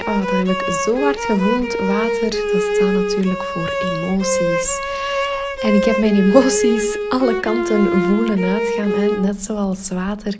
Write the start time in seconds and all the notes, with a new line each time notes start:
0.00 A#4
0.21 B4
0.46 C#5
0.96 G#4
1.16 A#4
1.38 B4
1.62 A#4
2.30 G#4
3.23 C#5
4.20 C5
4.65 C#5
5.56 C5
6.03 G#4
7.20 F#4
7.45 F4
8.36 A#4
8.84 G#4